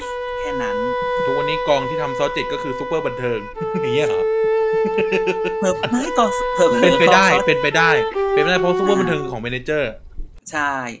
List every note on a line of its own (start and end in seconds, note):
0.00 3.53 B4
3.53 6.03 A4
6.03 7.70 B4
7.70 8.12 A4
8.13 8.52 G4
8.52 9.36 F#4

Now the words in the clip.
แค่นั้นทุกวันนี้กองที่ทำซ้อเจ็ดก็คือซูเปอร์บันเทิงอย่างเงี้ยเหรอเพิ่มไม่กองเพิ่มเป็นไปได้กองเป็นไปได้เป็นไปได้เพราะซูเปอร์อ่าบันเทิงของเมเนเจอร์ใช่